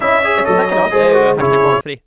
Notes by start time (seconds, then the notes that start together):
0.00 C#4 E4 D#5 E5
0.22 G#4 C#5
0.45 F#3 A4 D#5
0.70 D#4
0.90 G#3 G#4 C5
1.13 F#4
1.36 C#3 E4 G#4 C#5